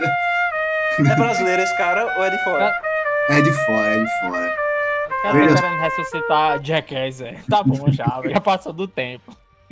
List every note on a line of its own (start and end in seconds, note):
0.00 0.51 F5
0.51 1.02 D#5
1.03 2.05 F5
2.05 2.54 F#5
2.54 2.79 F5
2.82 3.04 D#5
3.04 3.55 D5
3.55 4.04 D#5
4.04 4.29 F5
4.32 4.56 D#5
4.56 5.07 D5
5.10 6.12 C5
6.12 6.62 A#4